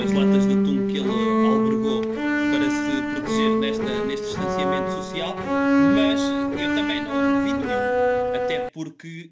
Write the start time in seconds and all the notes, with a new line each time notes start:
0.00 G3
1.08 A3
2.16 D4
3.26 A3
3.81 G#3
4.36 F#3
5.43 C#4
6.56 D4
7.08 C#4
7.64 B3